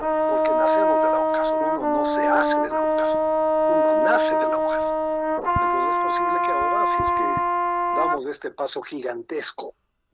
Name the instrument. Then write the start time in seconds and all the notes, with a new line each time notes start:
trombone
0.00 D#4
1.80 D4
2.69 D#4
5.45 F4